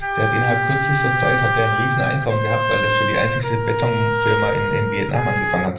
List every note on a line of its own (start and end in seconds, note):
0.00 2.26 G4
2.29 3.42 C5
3.42 5.12 A#4
5.13 5.68 G#4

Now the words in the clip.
Der hat innerhalb kürzester Zeit hat der ein riesen Einkommen gehabt, weil er für die einzigste Betonfirma in, in Vietnam angefangen hat